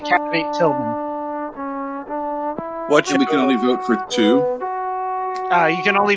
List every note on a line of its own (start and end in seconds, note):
0.00 1.53 D4
1.55 2.06 C#4
2.07 2.56 D4
2.56 3.06 E4
3.06 4.08 F#4
4.09 4.59 B3
4.60 6.10 F#4